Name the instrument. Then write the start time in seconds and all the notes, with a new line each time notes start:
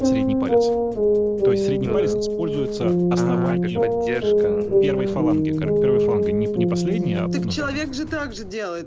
tuba
0.00 C4
0.48 A#3
0.95 G#3
1.38 G3
1.87 G#3
2.80 F3
3.75 A#3
4.20 G#3
4.70 G3
5.15 D#3
5.63 G#3
6.55 F3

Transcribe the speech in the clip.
средний палец. То есть средний ну, палец да. используется основанием а, поддержка первой да. фаланги, как первой фаланги, не, не последней, а... Так ну, человек там... же так же делает.